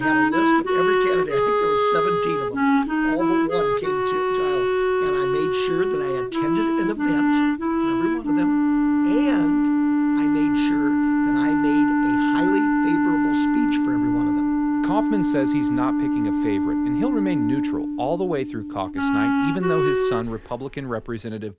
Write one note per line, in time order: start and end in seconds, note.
0.00 0.30 D#4
0.30 0.62 E4
0.63 1.26 F#4
1.27 2.53 G#4
2.53 2.84 C#4
2.86 3.16 D#4
3.16 3.48 E4
3.48 3.80 G#4
3.81 6.30 F#4
6.30 6.94 E4
6.95 7.57 D4
7.57 8.20 E4
8.21 18.94 D4
18.94 19.57 C#4
19.59 20.22 F#4